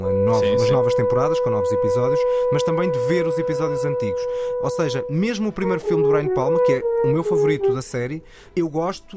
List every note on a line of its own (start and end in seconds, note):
0.00 5.60 B4
5.61 5.81 A#4
5.83 6.23 G#4
6.23 6.41 F#4
6.41 6.81 B4
6.81 7.21 A#4
7.21 7.59 G#4
7.59 7.79 G4